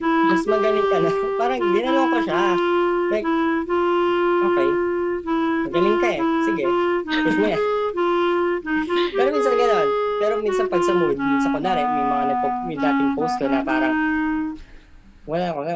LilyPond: \new Staff \with { instrumentName = "clarinet" } { \time 4/4 \tempo 4 = 132 e'4 g'2~ g'8 f'8 | e'4 f'2 e'4 | f'2.~ f'8 e'8~ | e'8 f'4 e'4 f'4 dis'8~ |
dis'8 gis'4 f'4. dis'8 f'8 | g'8 gis'2~ gis'8 fis'8 f'8~ | f'8 cis'4 b2~ b8 | cis'4 b8 cis'8 dis'2 | }